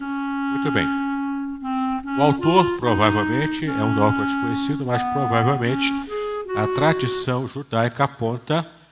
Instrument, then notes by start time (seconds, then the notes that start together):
clarinet
0.00 C#4
1.61 C4
2.03 C#4
2.38 F4
2.81 D#4
3.64 C#4
4.84 B3
5.64 C#4
6.06 G#4
6.45 F#4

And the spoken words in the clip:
Muito bem. O autor, provavelmente, é um autor desconhecido, mas provavelmente a tradição judaica aponta